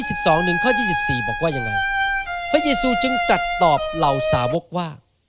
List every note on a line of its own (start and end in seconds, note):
0.00 1.50 G#5
1.50 2.25 G5
2.25 3.76 F5
3.76 4.52 D#5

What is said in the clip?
22 ถึงข้อ 24 บอกว่ายังไง พระเยซูจึงตรัสตอบเหล่าสาวกว่า